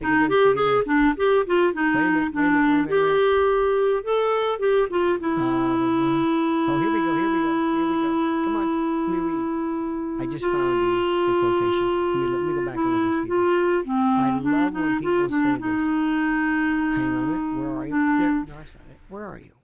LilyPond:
\new Staff \with { instrumentName = "clarinet" } { \time 4/4 \tempo 4 = 104 dis'8 g'8 gis'8 d'8 g'8 f'8 dis'4 | d'4 g'2 a'4 | g'8 f'8 e'2.~ | e'1~ |
e'2 f'2~ | f'2 e'4 f'4 | c'4 d'8 dis'8 f'8 d'8 dis'4~ | dis'2. d'4 | }